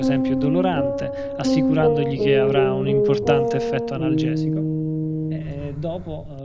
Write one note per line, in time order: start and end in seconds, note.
0.00 0.71 C4
0.74 1.42 C#4
1.42 1.78 C4
1.80 2.15 A#3
2.18 2.53 G#3
2.53 2.86 G3
2.86 3.21 G#3
3.25 3.96 A#3
3.96 5.39 D#3